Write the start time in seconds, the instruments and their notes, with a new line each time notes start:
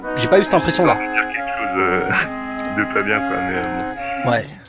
0.00 bassoon B3, clarinet D#4, oboe F#4, flute D#5
0.45 bassoon C4, oboe G#4, flute G#5
0.89 flute F#5
1.33 clarinet C#4, bassoon C#4, flute F5
1.74 bassoon F#3, oboe A#4, flute F#5
2.19 bassoon G#3, clarinet C4, oboe G#4, flute D#5
3.06 bassoon C#4, clarinet C#4, flute F5
3.50 bassoon C4, clarinet D#4, flute F#5
3.95 bassoon C#4, clarinet C#4, flute F5
4.16 clarinet C4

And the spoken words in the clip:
j'ai pas eu cette impression là. Dire quelque chose euh, de pas bien quoi, mais bon. Ouais.